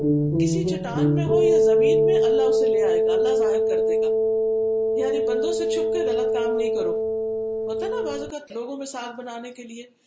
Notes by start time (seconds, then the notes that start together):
0.00 D3
0.32 E3
0.63 F#3
0.93 D3
1.26 A3